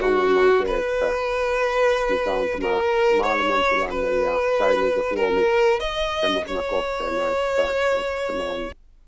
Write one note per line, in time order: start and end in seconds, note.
0.00 0.65 F#4
0.66 2.60 B4
2.60 3.23 A#4
3.23 3.87 C#5
3.90 5.16 B4
5.16 5.79 A#4
5.79 6.44 D#5
6.47 8.72 C#5